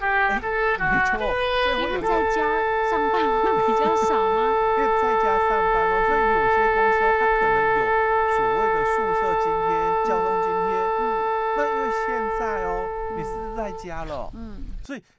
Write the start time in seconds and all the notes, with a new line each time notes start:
0.00 G4
0.42 A4
0.78 F#4
1.19 B4
2.01 A4